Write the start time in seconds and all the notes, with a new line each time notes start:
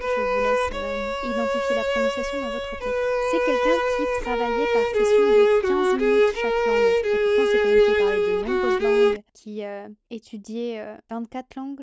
0.00 B4
0.72 C#5
2.80 B4
4.24 A#4
4.93 G#4
5.63 F#4
5.98 G#4
6.34 A#4
7.02 G#4
8.47 F#4
8.80 G#4